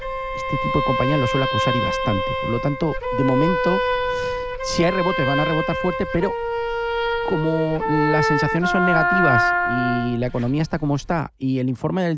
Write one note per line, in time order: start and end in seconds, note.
0.00 3.00 C5
3.01 4.58 B4
4.58 6.18 C5
6.19 7.79 A#4
7.79 8.59 A4
8.60 10.20 F4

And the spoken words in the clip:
este tipo de compañías lo suele acusar y bastante. Por lo tanto, de momento, si hay rebotes, van a rebotar fuerte, pero como las sensaciones son negativas y la economía está como está, y el informe del